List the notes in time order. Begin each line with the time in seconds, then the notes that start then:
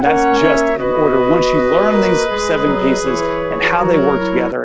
0.00 A#3 C#4 C#5 F#5
0.40 E5
0.75 B3 F#4 B4 D#5
1.91 A#3
2.27 G#3 G#4
2.65 F#3
3.02 E3 C#5
3.75 F#3 F#4 A#4
4.15 E4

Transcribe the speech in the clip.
that's just in order. Once you learn these seven pieces and how they work together